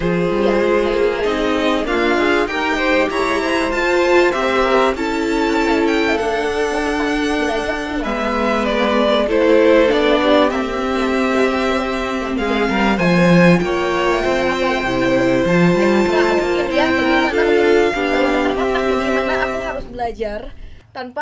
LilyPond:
<<
  \new Staff \with { instrumentName = "violin" } { \time 4/4 \tempo 4 = 97 c''2 dis''4 f''4 | g''4 ais''4 a''4 e''4 | a''4. g''8 fis''2~ | fis''4 e''4 d''4 c''4 |
d''4 e''2. | f''4 gis''4 g''2~ | g''4 a''2 g''4 | f''2 e''2 | }
  \new Staff \with { instrumentName = "violin" } { \time 4/4 gis'2. f'4 | ais'8 c''8 cis''8 c''2 ais'8 | a'1~ | a'4 b'2 a'4~ |
a'8 g'2.~ g'8 | gis'8 ais'8 c''4 cis''4 c''4~ | c''2.~ c''8 ais'8 | a'4 g'2. | }
  \new Staff \with { instrumentName = "viola" } { \time 4/4 f'2 dis'4 ais8 gis'8 | g'2 f'4 g'4 | e'2 d'2~ | d'4 b2 e'4 |
d'4 c'2.~ | c'4 f'2. | e'4 f'2 e'4 | f'4 d'4 c'2 | }
  \new Staff \with { instrumentName = "cello" } { \time 4/4 f8 g8 gis8 ais8 c'4 d'4 | dis'4 e'4 f'4 c'4 | cis'2 d'2~ | d'4 gis2 a4 |
b4 c'2. | gis8 g8 f4 ais4 c'4 | c4 f8 g8 a8 ais8 c'4 | d'4 b4 c'2 | }
>>